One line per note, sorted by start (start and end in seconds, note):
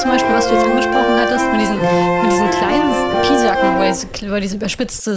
0.00 0.22 C4
0.00 0.45 E4
0.00 0.92 C5
0.00 0.42 G5
0.26 0.47 A#3
0.42 0.91 A3
0.42 1.31 F4
0.42 0.65 F5
0.66 1.76 G5
0.91 1.31 A#3
0.91 1.36 D5
1.31 1.75 C4
1.31 1.75 E4
1.31 2.68 C5
1.77 2.19 F3
1.77 3.54 F4
1.77 3.10 A5
2.19 2.41 F4
2.44 2.66 E4
2.66 2.88 D4
2.66 3.53 D5
2.88 3.10 C4
3.11 3.56 A#3
3.11 4.00 G5
3.53 4.00 C4
3.53 3.98 E4
3.53 3.75 C5
3.76 3.98 A#4